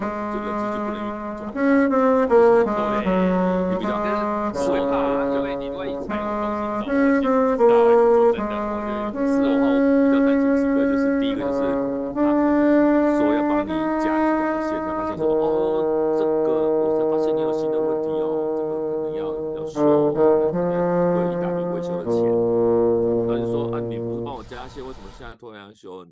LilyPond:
\new Staff \with { instrumentName = "bassoon" } { \time 4/4 \tempo 4 = 79 gis2 cis'8 c'8 ais8 gis8 | fis4 gis4 cis2 | gis4 cis'8 c'8 ais4 gis4 | cis'2. cis4 |
d'2 dis'2 | dis1~ | dis2 d8 dis8 f4~ | f4 ais,2. | }